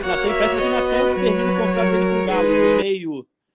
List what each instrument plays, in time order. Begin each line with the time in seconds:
0.00 cello A#3, viola F#4, violin C#5 F#5
0.28 violin E5
0.57 cello B3, violin D#5
0.90 violin B4
1.15 cello F#3, violin C#5
1.74 violin A#4
2.27 cello G#3, viola D#4, violin G#4 B4